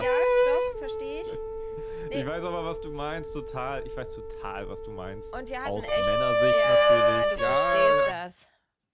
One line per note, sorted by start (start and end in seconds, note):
0.00 0.73 B4
0.73 5.88 A4
5.88 7.36 D5
7.38 8.11 C#5